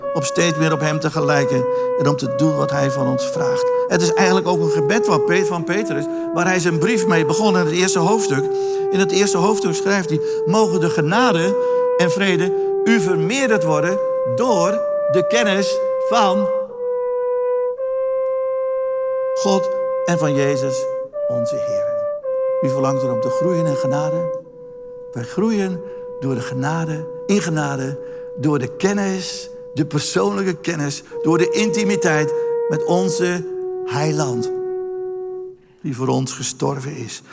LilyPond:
\new Staff \with { instrumentName = "horn" } { \time 4/4 \tempo 4 = 54 cis''4 b'4 cis''4 b'8 a'8 | gis'4 e'4 a'4 g'4~ | g'4 a'4 b'4 g'4 | c''4 d''4 c''4 b'4 |
c''2. d''4 | c''2 b'2~ | b'1 | ais'2 fis'2 | }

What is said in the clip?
Om steeds meer op Hem te gelijken en om te doen wat Hij van ons vraagt. Het is eigenlijk ook een gebed van Petrus, waar hij zijn brief mee begon in het eerste hoofdstuk. In het eerste hoofdstuk schrijft hij: Mogen de genade en vrede u vermeerderd worden door de kennis van God en van Jezus, onze Heer. Wie verlangt er om te groeien in genade? Wij groeien door de genade, in genade, door de kennis, de persoonlijke kennis, door de intimiteit met onze heiland. Die voor ons gestorven is.